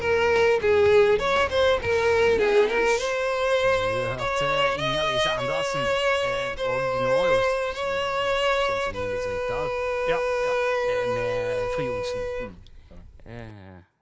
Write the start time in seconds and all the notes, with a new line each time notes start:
0.00 A#4
0.61 G#4
1.19 C#5
1.50 C5
1.82 A#4
2.38 G#4
2.68 A#4
2.98 C5
4.18 C#5
4.77 D#5
5.37 C#5
6.56 C5
7.74 C#5
8.93 B4